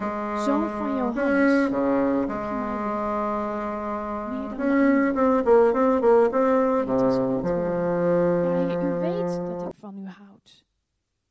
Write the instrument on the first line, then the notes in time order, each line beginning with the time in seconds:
bassoon
0.00 G#3
1.15 C#4
1.70 C#3
2.28 G#3
4.57 C#4
5.14 C4
5.44 A#3
5.73 C4
6.01 A#3
6.31 C4
6.85 C3
7.42 F3